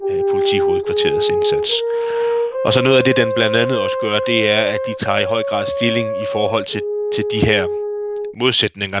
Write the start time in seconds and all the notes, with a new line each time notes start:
0.00 G4
0.82 G#4
1.68 A#4
2.51 C5
5.02 C#5
6.69 G#4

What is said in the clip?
af politihovedkvarterets indsats. Og så noget af det, den blandt andet også gør, det er, at de tager i høj grad stilling i forhold til, til de her modsætninger,